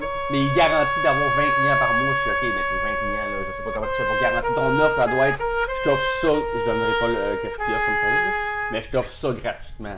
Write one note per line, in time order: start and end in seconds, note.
0.00 3.79 C#5
3.82 4.42 C5
4.42 5.05 A#4
5.05 5.37 G#4
5.39 5.67 A#4
5.67 6.30 C5
6.32 7.58 A#4
7.58 8.84 G#4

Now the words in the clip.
là. Mais il garantit d'avoir 20 clients par mois. Je suis OK, mais tes 20 clients, là, je sais pas comment tu fais pour garantir ton offre. Ça doit être, je t'offre ça, je donnerai pas le, euh, qu'est-ce qu'il offre comme service, là. Mais je t'offre ça gratuitement.